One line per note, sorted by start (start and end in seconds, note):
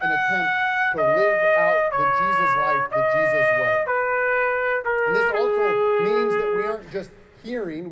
0.00 0.97 F#5
0.97 1.91 D#5
1.91 2.88 C#5
2.91 3.86 D#5
3.86 4.83 B4
4.85 5.33 A#4
5.33 6.78 G#4